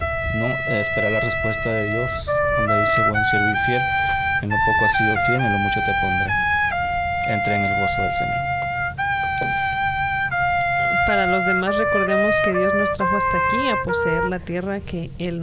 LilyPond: \new Staff \with { instrumentName = "trumpet" } { \time 4/4 \tempo 4 = 134 e''1~ | e''4 d''4 e''4 fis''4 | g''2 a''4 g''8 f''8 | g''2 gis''4 f''4~ |
f''1 | g''2. f''4~ | f''2 d''4 dis''4 | d''4 c''2 ais'4 | }